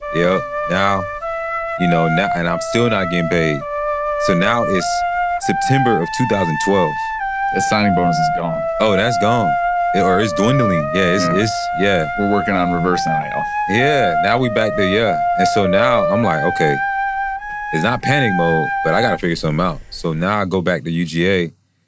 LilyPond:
\new Staff \with { instrumentName = "flute" } { \time 4/4 \tempo 4 = 100 d''2 e''4 f''4 | e''2 d''2 | f''4 g''4 a''2 | g''4 f''4 e''4 f''4~ |
f''4 d''4 dis''4 f''4~ | f''4. g''8 gis''4 f''4 | dis''4 f''4 d''4 g''4~ | g''4 gis''4 g''2 | }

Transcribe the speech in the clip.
Yep. Now, you know now, and I'm still not getting paid. So now it's September of 2012. That signing bonus is gone. Oh, that's gone. It- or it's dwindling. Yeah, it's Yeah. it's yeah. We're working on reverse NIL. Yeah. Now we back to yeah. And so now I'm like, okay, it's not panic mode, but I gotta figure something out. So now I go back to UGA,